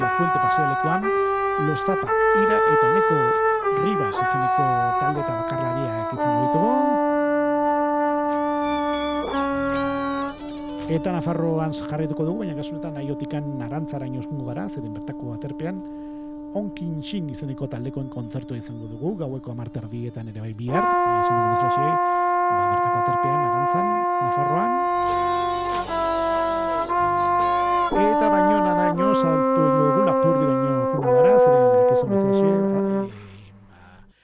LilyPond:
\new Staff \with { instrumentName = "trombone" } { \time 4/4 \tempo 4 = 58 fis'4 g'4 a'4. g'8 | fis'4 e'4 d'2~ | d'4 cis'4 d'2~ | d'1~ |
d'1 | f'1~ | f'4 e'4 f'4 d'4 | c'2 b4 g4 | }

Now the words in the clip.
La Fuente pasealekoan, Los Zapa, Ira eta Neko Ribas izeneko talde eta bakarlariak izango ditugu. Eta Nafarroan jarrituko dugu, baina kasunetan aiotikan narantzaraino jungo gara, ziren bertako aterpean, onkin xin izeneko taldekoen kontzertu izango dugu, gaueko amarter dietan ere bai bihar, esan dugu bezala xe, ba, bertako aterpean, arantzan, Nafarroan. Eta baino naraino salto ingo dugu lapur diraino jungo gara, zeren dakizuen bezala xe, e, ba,